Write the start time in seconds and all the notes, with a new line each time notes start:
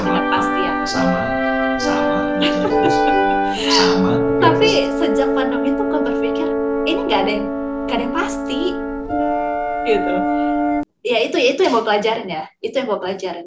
0.00 B3 D4 G4 D5
0.92 C4 E5
1.78 B3 D4 D5
2.68 A3 B4 G5
3.10 G3
3.55 A3 C#4 A4 E5
9.06 D4 F5